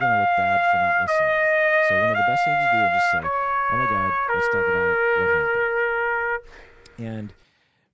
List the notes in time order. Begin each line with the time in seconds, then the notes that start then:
0.00 F5
1.07 D#5
2.14 F5
3.22 C#5
4.28 A#4